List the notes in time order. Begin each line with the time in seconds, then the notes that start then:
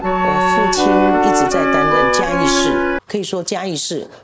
0.00 F#3 F#4 C#5 A5
0.75 D4 B4 F#5
1.12 A4
1.48 C#4 D5 G#5
1.89 B3
2.24 C#4 F4 C#5
2.65 B4